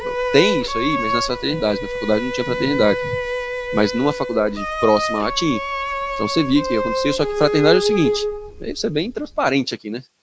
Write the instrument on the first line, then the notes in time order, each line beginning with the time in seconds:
viola
0.00 B4
0.67 C#5
1.29 B4
4.56 D#5
5.23 C#5
6.54 C5
7.19 G#4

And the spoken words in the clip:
Tem isso aí, mas nas fraternidades. Minha faculdade não tinha fraternidade. Mas numa faculdade próxima lá tinha. Então você via que ia acontecer, só que fraternidade é o seguinte: você é bem transparente aqui, né?